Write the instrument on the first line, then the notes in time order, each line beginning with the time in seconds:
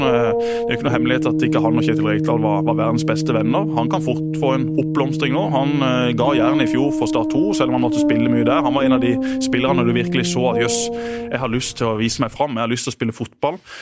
tuba
0.00 A#3
0.86 D#3
6.23 D#4
7.91 D4
8.81 C4
9.66 F3
10.49 A#3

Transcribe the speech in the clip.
Det er ikke noe hemmelighet at ikke han og Kjetil Rekdal var, var, verdens beste venner. Han kan fort få en oppblomstring nå. Han ga jern i fjor for Start 2, selv om han måtte spille mye der. Han var en av de spillerne du virkelig så at jøss, jeg har lyst til å vise meg fram, jeg har lyst til å spille fotball.